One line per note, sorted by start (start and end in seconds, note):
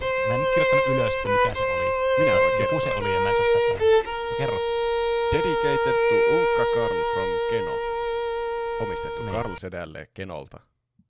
0.00 1.25 C5
1.25 1.50 B4
1.54 3.00 C5
3.00 3.76 A#4
3.79 4.04 A4
4.05 9.58 A#4